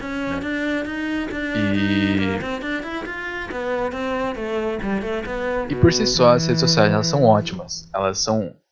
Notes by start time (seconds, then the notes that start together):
0.00 C#4
0.42 D4
0.85 D#4
1.31 D4
1.75 D#4
2.18 A#3
2.41 C4
2.61 D4
2.82 E4
3.05 F4
3.51 B3
3.92 C4
4.35 A3
4.82 G3
5.01 A3
5.25 B3
5.70 B2
6.14 E3